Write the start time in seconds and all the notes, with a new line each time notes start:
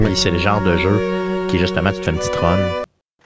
0.00 F#3 F#4 A#4 C#5
2.14 B3 B4 D5